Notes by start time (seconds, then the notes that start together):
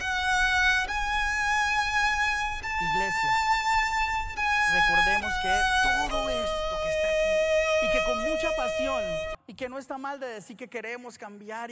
0.00 F#5
0.87 G#5
2.62 A5
4.36 G#5
5.21 F#5
6.10 D#5